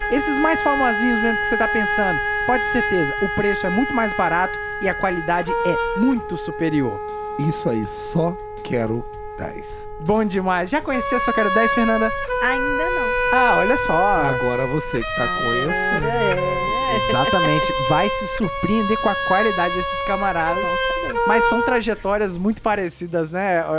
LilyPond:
\new Staff \with { instrumentName = "oboe" } { \time 4/4 \tempo 4 = 88 gis'1~ | gis'1 | ais'4 gis'2.~ | gis'1 |
cis''2 b'2~ | b'2 dis''4 gis'8 ais'8 | c''2. cis''4~ | cis''2 c''4 ais'4 | }